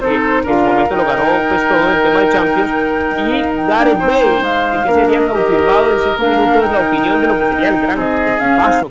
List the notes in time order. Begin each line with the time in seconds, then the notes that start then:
0.00 C4 D#4 A4 C5
0.42 D4 F4 A#4 F5
0.88 D#4 G5
1.78 D#3
3.09 D#4
3.30 F5
3.56 G5
3.77 D4
3.99 C4 C5
4.21 A#3
4.40 G#3 F5
4.86 A#3 D4 A#4
5.07 D#5
5.31 D#3 G4
6.18 A#3 D4 F5
6.60 D#4 G5
7.07 D#3
7.52 D#4
7.95 C4 G#4 D#5
8.39 C#4 F5
8.60 C4 D#4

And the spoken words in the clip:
que, en su momento lo ganó pues todo en tema de Champions, y Gareth Bale, que, que, sería confirmado en cinco minutos la opinión de lo que sería el gran equipazo